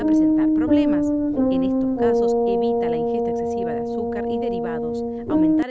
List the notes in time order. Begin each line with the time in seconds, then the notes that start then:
0.00 D#4
0.67 D4
1.35 C4
1.97 A#3
5.30 D#4